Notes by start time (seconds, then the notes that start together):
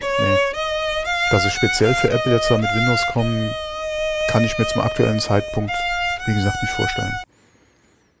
0.01 C#5
0.53 D#5
1.04 F5
1.54 F#5
1.83 F5
2.10 D#5
2.61 F5
3.18 D#5
5.67 F5
6.19 F#5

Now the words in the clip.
nee. Dass es speziell für Apple jetzt da mit Windows kommen, kann ich mir zum aktuellen Zeitpunkt, wie gesagt, nicht vorstellen.